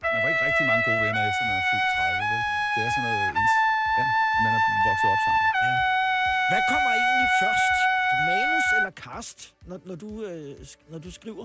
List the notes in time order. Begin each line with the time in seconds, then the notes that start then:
0.03 E5
1.13 F#5
2.20 G#5
3.34 A5
5.53 F#5